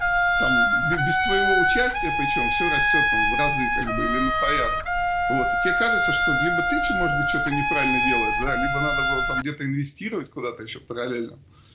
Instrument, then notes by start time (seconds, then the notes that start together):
oboe
0.00 F5
0.96 F#5
1.94 G#5
3.86 D#5
4.84 F5
7.50 G#5
8.45 F5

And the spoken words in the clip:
там без твоего участия, причем все растет там в разы как бы или на порядок. Вот. И тебе кажется, что либо ты, может быть, что-то неправильно делаешь, да, либо надо было там где-то инвестировать куда-то еще параллельно.